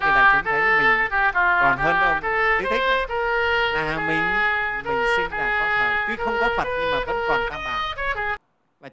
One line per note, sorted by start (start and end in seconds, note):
0.00 0.42 G4
0.44 1.10 A4
1.10 1.32 G4
1.33 1.76 F4
1.76 2.21 G4
2.22 2.63 A4
2.63 3.07 C5
3.09 3.95 A#4
3.95 4.84 G#4
4.84 5.28 A#4
5.30 6.18 G#4
6.18 6.62 A#4
6.63 7.06 B4
7.06 7.50 A#4
7.51 7.96 D#5
7.96 8.15 C#5
8.15 8.37 G#4